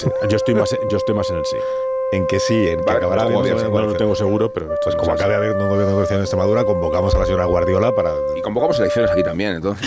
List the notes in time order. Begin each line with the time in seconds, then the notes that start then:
0.00 C5
4.66 D5
6.23 C5
8.57 D5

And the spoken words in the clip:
yo estoy más, yo estoy más en el sí. En que sí, en que Vale, acabará no, habiendo no, de lo tengo seguro, pero Pues como acabe habiendo un gobierno de coalición en Extremadura, convocamos a la señora Guardiola para, Y convocamos elecciones aquí también, entonces.